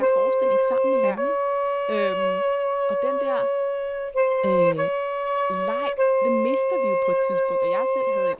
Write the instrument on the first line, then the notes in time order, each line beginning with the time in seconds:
saxophone
0.00 C5
1.14 C#5
4.14 C5
4.76 C#5
5.96 C5